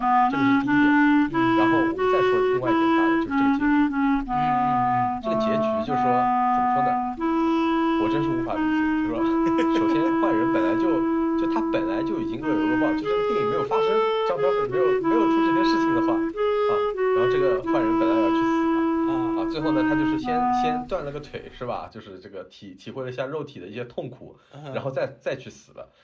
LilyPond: \new Staff \with { instrumentName = "clarinet" } { \time 4/4 \tempo 4 = 92 b8 cis'8 d'4 e'4 fis'4 | e'4 cis'8 d'8 cis'8 b4. | a4 b2 e'4~ | e'4 dis'4 e'2~ |
e'2. dis'4 | gis'4 a'4 gis'8 fis'8 e'4~ | e'4 gis'4 fis'4 e'4~ | e'2 dis'4 b4 | }